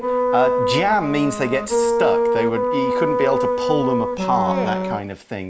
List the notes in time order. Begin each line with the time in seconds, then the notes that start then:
0.00 B3
0.84 G#3
1.68 A#3
2.53 B3
4.17 F#3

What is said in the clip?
Uh, jam means they get stuck. They would you couldn't be able to pull them apart. That kind of thing.